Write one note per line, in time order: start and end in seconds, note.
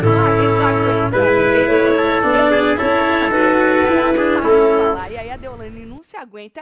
0.00 1.11 A2
0.00 1.13 C#4
0.00 1.11 E4
0.00 1.10 A4
1.11 1.67 G#3
1.11 2.22 E4
1.11 1.94 B4
1.11 1.67 B4
1.67 2.22 A3
1.67 2.22 C#5
1.96 2.50 A4
2.22 2.78 B3
2.22 2.76 D4
2.22 2.77 D5
2.50 2.78 G#4
2.76 3.29 C#4
2.76 3.31 E4
2.76 4.15 A4
2.76 3.32 C#5
3.29 3.84 D#4
3.29 3.86 F#4
3.29 4.42 B4
3.87 4.14 E4
3.87 4.43 E4
4.17 4.42 D4
4.17 4.43 G#4
4.42 4.98 A3
4.42 4.97 C#4
4.42 4.98 E4
4.42 4.98 A4